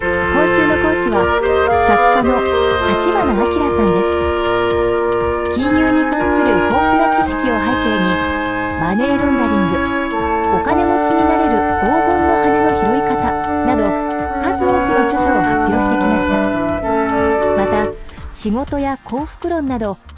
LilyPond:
<<
  \new Staff \with { instrumentName = "flute" } { \time 4/4 \tempo 4 = 107 c''2 d''8 dis''8 f''4 | dis''2 d''2~ | d''2 gis''2 | g''4 gis''2.~ |
gis''2 a''4 fis''4~ | fis''1~ | fis''8 e''8 fis''2.~ | fis''4 e''4. d''4. | }
  \new Staff \with { instrumentName = "oboe" } { \time 4/4 a'2 ais'8 c''8 d''4 | c''2 ais'2~ | ais'2 gis'4 ais'4~ | ais'4 c''2. |
cis''2. a'4~ | a'1~ | a'2 cis''4 fis'4 | b'2 a'2 | }
  \new Staff \with { instrumentName = "clarinet" } { \time 4/4 f'2~ f'8 g'8 gis'4 | g'4 f'2.~ | f'2 dis'4 f'4 | dis'1 |
e'2. d'4~ | d'1~ | d'2 cis'4 d'4~ | d'2 cis'4 fis'4 | }
  \new Staff \with { instrumentName = "bassoon" } { \time 4/4 f2 ais4. b8 | c'8 ais8 a4 ais2~ | ais2 c'4 d'4 | dis'4 gis2. |
cis'2 a4 d'4~ | d'4 d2. | d'4. cis'8 b8 ais8 b8 a8 | g8 fis8 g8 e8 a4 d4 | }
>>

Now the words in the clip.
今週の講師は作家の立花明さんです。金融に関する豊富な知識を背景にマネーロンダリング。お金持ちになれる黄金の羽の拾い方など数多くの著書を発表してきました。また仕事や幸福論など